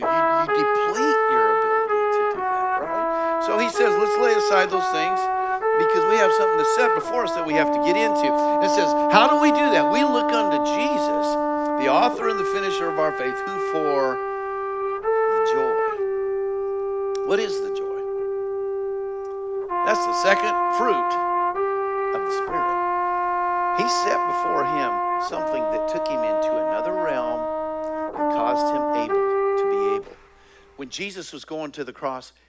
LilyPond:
\new Staff \with { instrumentName = "trombone" } { \time 4/4 \tempo 4 = 64 e'8 gis'8 a'4 gis'8 fis'8 e'4 | gis'4 fis'4 a'4. e'8 | d'1~ | d'4 g'2. |
a'4 g'2.~ | g'4 f'2 g'4 | f'2. dis'4~ | dis'2 d'4 g'4 | }